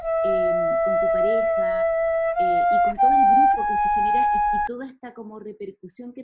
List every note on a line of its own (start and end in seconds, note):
0.00 2.33 E5
2.33 2.92 F5
2.97 3.53 G5
3.53 4.67 G#5